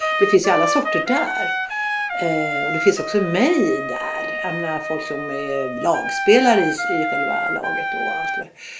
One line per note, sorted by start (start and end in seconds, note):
0.00 0.41 D#5
0.43 0.84 D5
0.84 1.05 D#5
1.06 1.26 F5
1.26 1.68 F#5
1.69 2.09 G#5
2.09 2.94 F5
2.96 5.91 D#5
5.92 6.77 G5
6.77 7.61 F5
7.62 8.44 G5